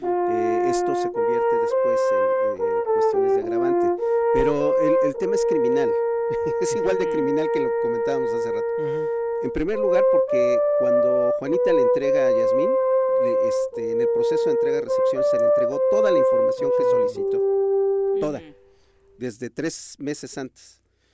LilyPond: \new Staff \with { instrumentName = "horn" } { \time 4/4 \tempo 4 = 105 f'2 ais'4 c''4~ | c''8 ais'8 a'8 g'8 f'4 ais'4 | c''4 ais'2.~ | ais'1~ |
ais'4 c''4 d''2 | b'4 c''2. | ais'2 c''8 d''4 c''8~ | c''4 b'4 g'2 | }